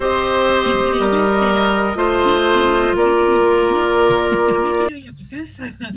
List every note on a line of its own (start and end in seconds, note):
0.00 0.98 C4
0.00 1.94 G4
0.00 0.94 C5
0.00 2.96 D#5
0.99 1.95 G3
0.99 1.97 A#4
1.94 2.93 A3
1.94 4.89 F4
1.94 2.95 C5
2.95 4.89 A#3
2.95 4.89 A#4
2.95 4.89 D5